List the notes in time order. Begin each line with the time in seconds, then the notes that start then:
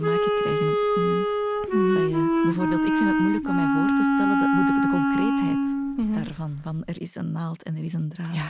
0.00 G#4
1.67 F#4
2.10 E4
2.55 D#4
3.41 C#4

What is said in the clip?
maken krijgen op dit moment. Dat je, bijvoorbeeld, ik vind het moeilijk om mij voor te stellen dat, hoe de, de concreetheid Mhm. daarvan, van er is een naald en er is een draad Ja.